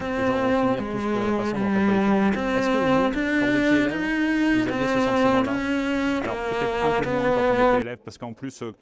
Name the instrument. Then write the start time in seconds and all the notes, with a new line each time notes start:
cello
0.00 C4
0.78 G#3
1.55 G3
2.34 C4
3.14 D4
3.90 D#4
4.69 C4
5.45 C#4
6.26 A#3
7.03 B3